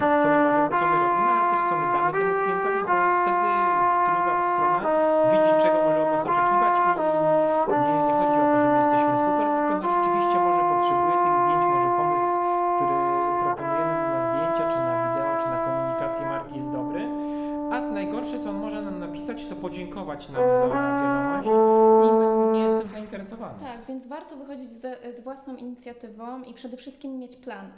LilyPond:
\new Staff \with { instrumentName = "trombone" } { \time 4/4 \tempo 4 = 84 d'4 f'2 g'4 | f'2~ f'8. dis'4~ dis'16~ | dis'8. f'4 dis'4 d'4~ d'16~ | d'4.~ d'16 f'2~ f'16~ |
f'2. e'4~ | e'2. d'4~ | d'1~ | d'8 b8 cis'4 a2 | }